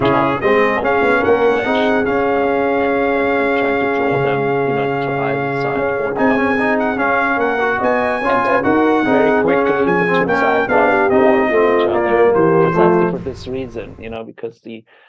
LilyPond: <<
  \new Staff \with { instrumentName = "trumpet" } { \time 4/4 \tempo 4 = 146 gis'4 dis''4 f''4 fis''4~ | fis''4 f''2.~ | f''1~ | f''2. gis''4~ |
gis''8 fis''8 f''4 fis''4 gis''4~ | gis''4 fis''2 f''8 fis''8 | gis''4 g''4 f''4 dis''4~ | dis''4 d''4 c''2 | }
  \new Staff \with { instrumentName = "horn" } { \time 4/4 e'4 gis'2 ais'4 | gis'1~ | gis'1~ | gis'1~ |
gis'2 ais'4 dis''4 | cis''8 b'8 ais'4 gis'2~ | gis'4 ais'4 gis'8 g'4. | f'2 g'4 f'4 | }
  \new Staff \with { instrumentName = "trombone" } { \time 4/4 cis'4 c'4 cis'2 | dis'4 cis'2.~ | cis'1~ | cis'2. dis'8 cis'8 |
dis'4 cis'4. fis'4. | f'4 fis'4 dis'4 cis'4~ | cis'8 c'8 cis'4 d'4 dis'4 | c'4 ais2 a4 | }
  \new Staff \with { instrumentName = "tuba" } { \time 4/4 cis4 gis4 cis'8 b8 ais4 | c'4 cis'2.~ | cis'2 cis2~ | cis2 cis'4 c'4~ |
c'4 cis'4 ais4 b4 | cis'4 dis'4 c'4 cis'4 | f4 ais4 b4 c'4 | a4 ais4 e4 f4 | }
>>